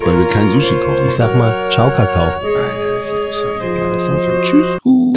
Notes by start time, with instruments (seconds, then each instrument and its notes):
0.00 tuba A#3, clarinet F4, violin A#4, flute C#5
0.60 violin C5
1.17 tuba F#3, clarinet A#4, violin C#5, flute F#5
2.42 tuba G#3, clarinet G#4, flute D#5
3.59 tuba F3, violin C5
4.22 clarinet F#4